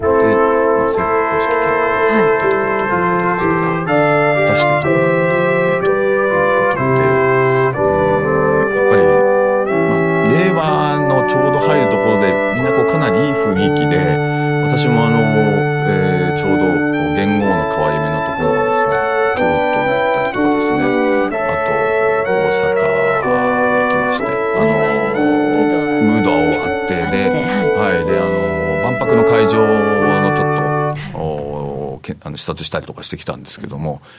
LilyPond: <<
  \new Staff \with { instrumentName = "trumpet" } { \time 4/4 \tempo 4 = 62 a'4 c''2. | f''4 e''4 d''4 c''4 | d''2 e''4 d''4 | e''2 fis''2~ |
fis''4. g''8 a''4. fis''8 | g''4 fis''4 e''4 fis''8 e''8 | d''4 e''4 fis''2~ | fis''4 e''4. d''4. | }
  \new Staff \with { instrumentName = "horn" } { \time 4/4 e'4 a'2. | d''4 c''4 b'4 g'4 | b'8 a'8 g'2 fis'4 | b'4 a'2.~ |
a'2. cis''4 | b'4 a'8 b'8 cis''2 | b'4 a'2. | b'2 a'2 | }
  \new Staff \with { instrumentName = "trombone" } { \time 4/4 c'4 e'2 f'8 g'8 | a'8 g'16 f'16 g'4. f'8 e'4 | d'8 c'8 b4 cis'4 d'4~ | d'4 cis'4 d'2~ |
d'2 e'4 a'4 | d'8 e'8 fis'8 g'8 a'4 ais'4 | fis'4 e'4 d'2~ | d'2 cis'4 fis'4 | }
  \new Staff \with { instrumentName = "tuba" } { \time 4/4 a4. ais8 a8 g8 f8 e8 | d4 e8 f8 g4 c4 | g2 e4 fis4 | g4 a4 d2~ |
d4 d'4 cis'4 b8 a8 | b8 cis'8 d'4 a4 fis4 | b4 cis'4 d'4. cis'8 | b8 a8 g4 a4 d4 | }
>>